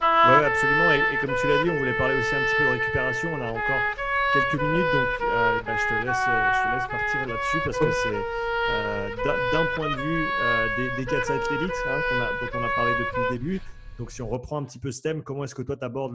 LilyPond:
\new Staff \with { instrumentName = "oboe" } { \time 4/4 \tempo 4 = 144 e'4 a'2 b'4 | a'1~ | a'8 gis'4 cis''4. b'4~ | b'8 ais'4 gis'4 fis'4.~ |
fis'8 gis'4 cis''4 b'4 ais'8~ | ais'2 b'4. dis''8 | cis''2~ cis''8 b'8 ais'4 | b'2 cis''4. b'8 | }